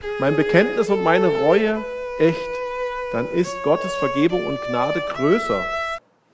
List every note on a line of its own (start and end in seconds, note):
0.02 0.87 G#4
0.87 1.73 A4
1.75 3.43 B4
3.43 4.29 C#5
4.29 5.14 D5
5.14 5.98 E5